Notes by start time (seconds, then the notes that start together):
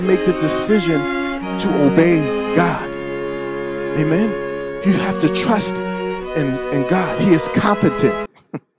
0.00 C4 D#4 G#4 D#5
0.34 F#4
0.67 C#4 F4 F5
1.40 F#3 A#4 D#5
2.06 G#3 C4 G#4
2.75 C#3 G#3 F4
2.81 C#5
4.81 F#3 A#3 F#4
5.52 F#4 A#4
6.19 B3 B4 D#5
6.93 A#3
7.58 G#3 G#4 E5